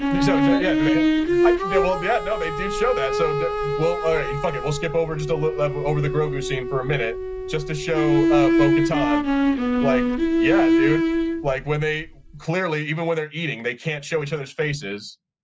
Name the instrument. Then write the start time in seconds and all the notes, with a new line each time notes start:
viola
0.00 C#4
0.61 D#4
1.26 F4
1.58 G4
1.91 G#4
5.09 F#4
7.94 E4
8.92 D4
9.24 C#4
9.57 B3
10.18 E4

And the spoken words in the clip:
So, so yeah, do they? I mean, well, yeah, no, they did show that. So, well, all right, fuck it. We'll skip over just a little over the Grogu scene for a minute, just to show uh, Bo Katan, like, yeah, dude, like when they clearly, even when they're eating, they can't show each other's faces.